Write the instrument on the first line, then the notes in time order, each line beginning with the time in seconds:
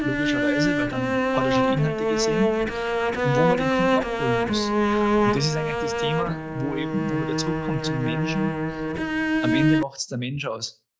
cello
0.00 D4
0.90 C4
1.77 A3
2.68 A#3
3.15 B3
3.58 C4
4.02 A#3
4.49 G#3
5.36 A#3
6.27 D#3
8.97 D#4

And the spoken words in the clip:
logischerweise, weil dann hat er schon die Inhalte gesehen und wo man den Kunden abholen muss. Und das ist eigentlich das Thema, wo eben, wo man da zurückkommt zum Menschen. Am Ende macht es der Mensch aus.